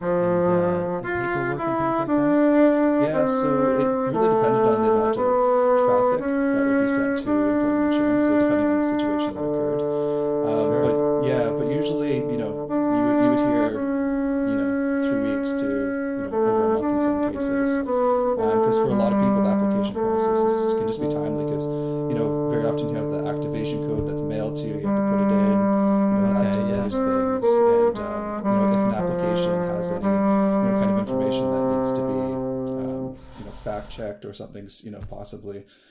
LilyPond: \new Staff \with { instrumentName = "bassoon" } { \time 4/4 \tempo 4 = 58 f4 f'8 e'8 d'4 c'4 | a4 b4 cis'4 d'4~ | d'4 d2.~ | d16 d'4 cis'2~ cis'8 a16~ |
a16 d'8 cis'8 b8 a8 g4 a8.~ | a16 d2.~ d8. | g2 c'8 ais8 gis8 g8 | f4 g4 c2 | }